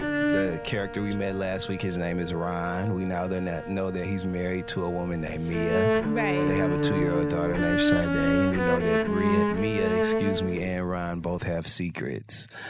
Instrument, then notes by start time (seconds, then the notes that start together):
cello
0.00 D4
0.49 A#3
5.52 A3
6.03 D3
7.57 D4
8.03 C#4
8.56 B3
8.80 A3
9.05 G#3
9.55 A3